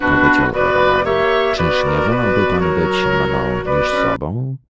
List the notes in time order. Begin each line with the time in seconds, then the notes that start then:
0.00 B2 D4 F#4 B4
0.50 B3 F#4 B4 D5
1.03 A#3 G4 C#5 E5
1.55 B3 F#4 B4 D5
1.85 A#4
2.07 B2 B4
2.59 F#3 A#4 C#5
3.65 B3 B4 D5
3.92 C#4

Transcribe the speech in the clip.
powiedział Ermain. Czyż nie wolałby pan być mną niż sobą?